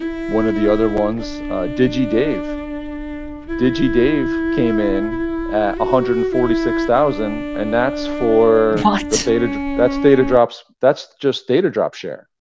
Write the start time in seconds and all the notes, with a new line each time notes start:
0.00 E4
1.18 D4
3.47 E4
5.77 F#4
6.31 E4
6.93 D4
9.24 C#4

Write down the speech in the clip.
one of the other ones uh, digi dave digi dave came in at 146000 and that's for What? the data that's Theta Drops that's just Theta Drop share